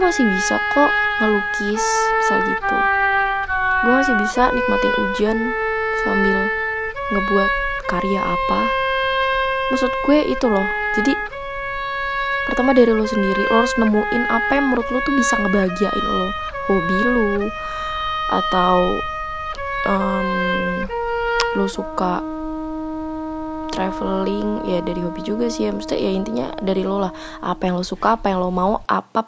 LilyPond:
\new Staff \with { instrumentName = "oboe" } { \time 4/4 \tempo 4 = 69 gis'2 a'4 g'4 | fis'4 b'4 a'2 | cis''4 c''2. | gis'4 cis''2 c''4 |
gis'4 cis''4 dis''4 cis''4 | dis''2~ dis''8 cis''8 c''4 | ais'4 dis'2.~ | dis'1 | }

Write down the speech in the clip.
masih bisa kok ngelukis misal gitu. Gue masih bisa nikmatin hujan sambil ngebuat karya apa. Maksud gue itu loh. Jadi pertama dari lo sendiri lo harus nemuin apa yang menurut lo tuh bisa ngebahagiain lo. Hobi lo atau um, lo suka traveling ya dari hobi juga sih ya. Maksudnya ya intinya dari lo lah. Apa yang lo suka apa yang lo mau apa